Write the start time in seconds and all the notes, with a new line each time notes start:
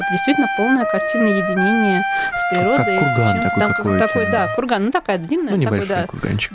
0.00 G5
0.79 D#5
1.56 G5
2.31 F5
3.85 D#5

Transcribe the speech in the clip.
Это действительно полная картина единения с природой. Как курган такой там, как- какой-то. такой, да, курган. Ну, такая длинная. Ну, такой, небольшой да, курганчик.